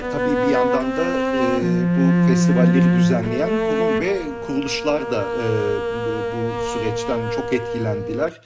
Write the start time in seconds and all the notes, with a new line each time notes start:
0.00 B3
0.81 C4
1.61 F3
3.25 A3
4.02 A#3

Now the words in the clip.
Tabii bir yandan da e, bu festivalleri düzenleyen kurum ve kuruluşlar da e, bu, süreçten çok etkilendiler.